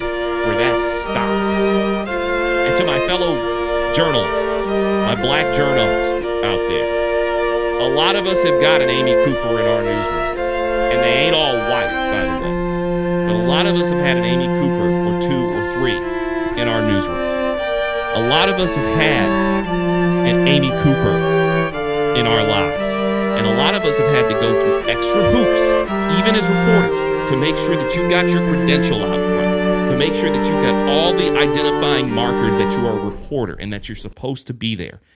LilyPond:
<<
  \new Staff \with { instrumentName = "violin" } { \time 4/4 \tempo 4 = 58 d''4 dis''4 f''8. dis''16 d''4~ | d''8 dis''8 f''4 d''2 | c''4 d''8 e''8 f''4 g''4 | a''1~ |
a''4 g''4 a''2 | g''4 f''4 e''2 | d''4 e''8 f''8 c''2 | d''4 ais'4 a'4 ais'4 | }
  \new Staff \with { instrumentName = "violin" } { \time 4/4 ais'2 c''4 ais'4~ | ais'4 c''4 ais'2 | c''4 ais'4 c''4 d''8 c''8~ | c''1 |
d''2 cis''4 d''4~ | d''8 cis''8 d''2 cis''4 | d''8 c''8 ais'2 a'4~ | a'4. g'4 fis'8 g'4 | }
  \new Staff \with { instrumentName = "viola" } { \time 4/4 f'4 g'4 f'2 | g'4 f'2.~ | f'2.~ f'8 e'8 | f'1~ |
f'4 ais'4 e'4 f'4 | g'4 a'4 ais'4 a'8 g'8 | f'4 g'2 f'8 e'8 | d'1 | }
  \new Staff \with { instrumentName = "cello" } { \time 4/4 ais4 g4 a4 ais4 | a8 g8 a4 ais2 | a4 ais4 a4 ais8 c'8 | f2. f'8 e'8 |
d'8 c'8 ais4 a8 g8 f4 | e4 d4 g4 a4 | ais8 a8 g8 f8 dis4 f4 | fis4 g4 d4 g4 | }
>>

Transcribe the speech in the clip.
where that stops. And to my fellow journalists, my black journos out there, A lot of us have got an Amy Cooper in our newsroom, and they ain't all white, by the way. But a lot of us have had an Amy Cooper or two or three in our newsrooms. A lot of us have had an Amy Cooper in our lives. And a lot of us have had to go through extra hoops, even as reporters, to make sure that you got your credential out front, to make sure that you've got all the identifying markers that you are a reporter and that you're supposed to be there.